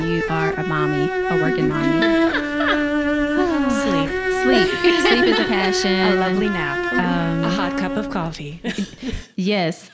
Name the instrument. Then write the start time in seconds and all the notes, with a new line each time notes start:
cello
0.00 A4
0.28 G4
0.52 F#4
1.71 E4
2.30 D4
3.48 C#4
4.09 F#4
4.67 F4
5.26 F#4
6.44 F4
7.05 C#4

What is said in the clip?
you are a mommy, a working mommy? sleep Sleep. Sleep is a passion. A lovely nap. a hot cup of coffee Yes,